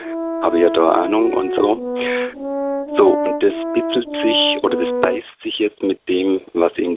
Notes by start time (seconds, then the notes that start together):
0.00 E4
1.15 F#4
1.74 B3
2.33 C#4
2.86 D4
3.46 E4
4.05 D4
4.62 B3